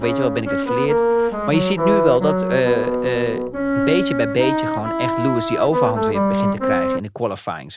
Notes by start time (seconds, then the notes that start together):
0.00 C#3
0.45 C#4
0.65 B3
0.88 A#3
1.31 G#3
1.51 F#3
1.76 E3
2.19 F#3
2.62 B2
3.52 C#4
4.38 D#4
4.83 E4
5.71 B3
5.94 A3
6.12 G3
6.59 C4